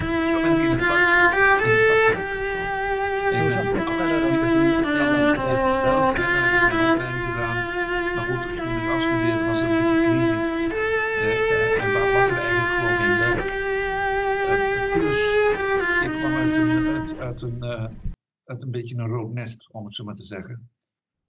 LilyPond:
\new Staff \with { instrumentName = "cello" } { \time 4/4 \tempo 4 = 112 e'4. f'4 g'8 a'4 | g'2. e'4~ | e'4 d'4 c'4. f'8~ | f'8 e'8 f'2. |
e'1 | a'2 g'4 f'4~ | f'4 g'2. | gis'4 g'8 f'8 dis'2 | }